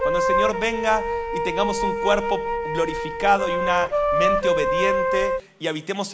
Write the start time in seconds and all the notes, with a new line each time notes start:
0.00 C5
0.52 A#4
3.37 C5
3.91 D5
4.42 C5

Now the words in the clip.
Cuando el Señor venga y tengamos un cuerpo glorificado y una mente obediente y habitemos